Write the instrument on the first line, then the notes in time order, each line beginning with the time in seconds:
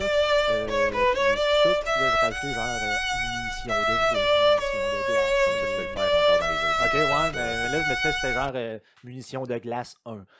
violin
0.00 D5
0.68 C#5
0.93 B4
1.15 C#5
1.36 D5
1.86 E5
2.30 F#5
3.68 E5
4.14 D5
4.58 C#5
5.96 D5
6.40 E5
7.33 F#5